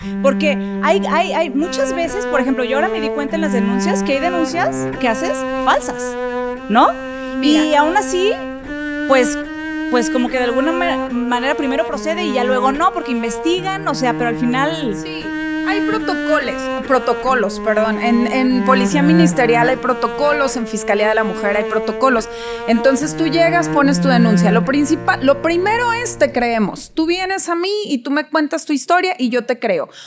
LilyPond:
\new Staff \with { instrumentName = "cello" } { \time 4/4 \tempo 4 = 73 g2 c'8 b8 a4 | g4 c'8 c8 c'4 b4 | c'2~ c'8 d'4 dis'8~ | dis'8 c'4 ais4 gis4 ais8~ |
ais8 dis2 dis'4 d'8 | c'8 ais8 gis4. g8 f8 dis8 | ais4 a2 ais4 | dis4 f4 ais,2 | }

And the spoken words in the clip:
porque hay, hay, hay muchas veces, por ejemplo, yo ahora me di cuenta en las denuncias que hay denuncias que haces falsas, ¿no? Mira. Y aún así, pues, pues como que de alguna ma- manera primero procede y ya luego no, porque investigan, o sea, pero al final... Sí. Hay protocolos, protocolos, perdón. En, en Policía Ministerial hay protocolos, en Fiscalía de la Mujer hay protocolos. Entonces tú llegas, pones tu denuncia. Lo principal, lo primero es te creemos. Tú vienes a mí y tú me cuentas tu historia y yo te creo.